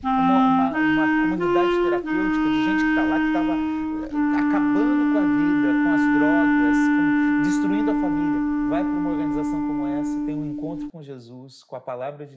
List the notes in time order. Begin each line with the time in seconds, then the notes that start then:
0.03 C4
0.71 D#4
1.37 F4
2.02 D#4
4.10 D4